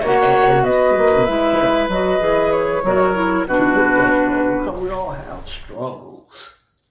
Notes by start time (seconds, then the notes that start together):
0.00 A#3 F#4 C#5 F#5
0.63 B3 B4 D#5
0.97 A#3
1.25 G#3 E4 E5
1.88 F#3 F#4 D#5
2.19 E3 G#4
2.52 C#5
2.83 F#3 F#4 A#4
3.14 E4
3.46 B2 D4 F#4 B4